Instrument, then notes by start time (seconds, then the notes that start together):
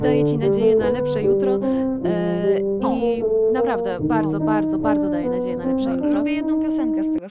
tuba
0.00 D3
0.41 G3
0.60 A3
0.81 B3
1.22 G3
1.61 C4
2.03 F3
2.41 G3
2.80 C4
2.99 A#3
3.20 A3
3.55 A#3
3.99 D#3
4.39 D#4
4.82 D4
5.22 B3
5.63 C4
6.00 D4
6.40 D#4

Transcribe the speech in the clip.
daje ci nadzieję na lepsze jutro e, i naprawdę bardzo, O. bardzo, bardzo daje nadzieję na lepsze No, jutro. lubię jedną piosenkę z tego